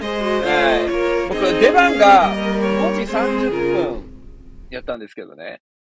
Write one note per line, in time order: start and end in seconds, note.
0.00 0.43 G#3
0.00 0.20 G#4
0.00 0.89 C5
0.00 0.44 D#5
0.20 0.42 F#4
0.43 0.87 A3
0.43 1.30 F4
0.43 0.66 F5
0.67 0.87 D#5
0.87 1.32 A#3
0.87 1.30 A#4
0.87 1.31 C#5
1.30 1.76 C4
1.30 1.76 D#4
1.30 2.17 G#4
1.30 1.75 D#5
1.76 1.97 C#4
1.76 2.20 C#4
1.76 2.19 F5
1.97 2.19 C4
2.19 3.07 G3
2.19 3.06 A#3
2.19 3.05 A#4
2.19 2.60 D#5
2.60 3.04 C#5
3.05 3.49 G#3
3.05 3.51 C4
3.05 3.93 G#4
3.05 3.50 C5
3.49 3.93 C#3
3.49 3.95 F4
3.49 3.95 A#4